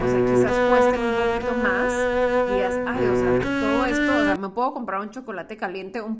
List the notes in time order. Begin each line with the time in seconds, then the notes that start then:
0.00 B2
0.47 B3
0.94 A#3
1.41 B3
2.94 B2
3.43 C#4
3.88 D4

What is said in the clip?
O sea, quizás cuesten un poquito más, digas, ay, o sea, todo esto, o sea, me puedo comprar un chocolate caliente, un